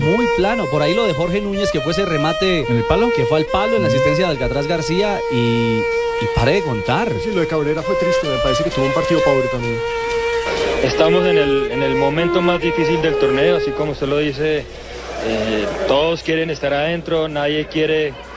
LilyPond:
\new Staff \with { instrumentName = "violin" } { \time 4/4 \tempo 4 = 138 ais'4 c''2~ c''8 d''8 | dis''2 ais'2 | c''2 ais'2~ | ais'1~ |
ais'2 c''4 d''4 | c''2 ais'2~ | ais'4 gis'2 ais'4 | f'4 ais'4 gis'2 | }